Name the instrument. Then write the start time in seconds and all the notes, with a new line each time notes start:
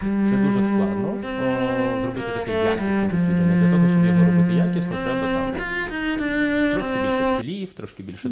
cello
0.01 G3
1.23 C4
2.16 A#3
2.47 A3
2.78 G3
3.11 F3
4.91 C4
5.58 F4
5.89 D#4
6.19 D4
6.80 C4